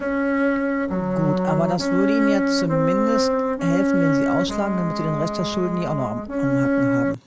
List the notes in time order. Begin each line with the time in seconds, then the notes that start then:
0.00 C#4
0.89 F#3
1.77 C#4
2.68 C4
3.58 C#4
4.48 G#3
6.27 C#4